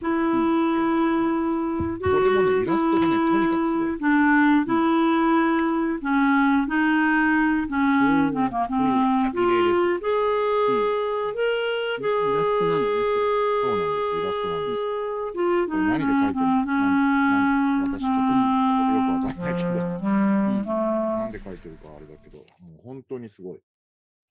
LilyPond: \new Staff \with { instrumentName = "clarinet" } { \time 4/4 \tempo 4 = 90 e'2. fis'4 | e'2 d'4 e'4~ | e'4 cis'4 dis'4. cis'8~ | cis'8 c'16 ais16 c'4 f'4 gis'4~ |
gis'4 ais'4 gis'2~ | gis'2. f'8 dis'8 | cis'8 c'8 cis'2 c'4~ | c'4 f4 g4 a4 | }